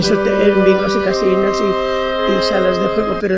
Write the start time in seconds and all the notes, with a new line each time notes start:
0.00 G3 G4 B4 D5
1.06 C4 C5 D#5
2.14 G#4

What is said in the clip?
eso te- en bingos y casinos y, y salas de juego, pero